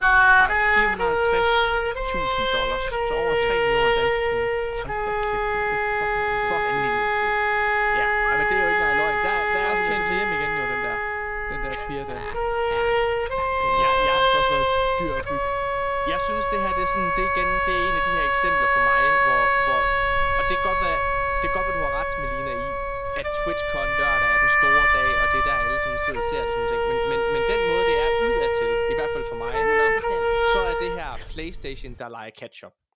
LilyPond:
\new Staff \with { instrumentName = "oboe" } { \time 4/4 \tempo 4 = 62 fis'8 gis'8 ais'4 c''4 ais'4~ | ais'4 gis'2.~ | gis'1~ | gis'8. ais'4 c''2 cis''16~ |
cis''1~ | cis''1 | d''2. ais'4~ | ais'2~ ais'8 a'8 ais'4 | }